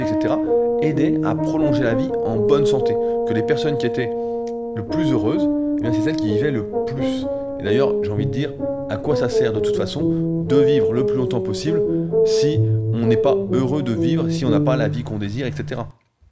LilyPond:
\new Staff \with { instrumentName = "tuba" } { \time 4/4 \tempo 4 = 129 dis'4 ais4 dis4 dis'8 d'8 | c'8 ais8 gis4 ais2~ | ais2~ ais8 dis'4 d'8~ | d'8 dis'4 gis4 ais8 c'8 cis'8~ |
cis'8 gis4 cis4 cis'4 b8 | a8 gis8 fis8 e4 a4 gis8 | fis4 gis8 e8 a4 a,4 | a8 g8 fis4 e4 d4 | }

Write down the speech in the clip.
etc., aidait à prolonger la vie en bonne santé. Que les personnes qui étaient le plus heureuses, eh bien, c'est celles qui vivaient le plus. Et d'ailleurs, j'ai envie de dire, à quoi ça sert de toute façon de vivre le plus longtemps possible si on n'est pas heureux de vivre, si on n'a pas la vie qu'on désire, etc.